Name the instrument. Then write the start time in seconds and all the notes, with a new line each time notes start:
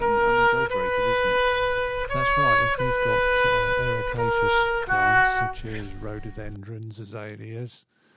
oboe
0.00 A#4
0.69 B4
2.09 C#5
2.77 B4
4.17 A#4
4.87 F#4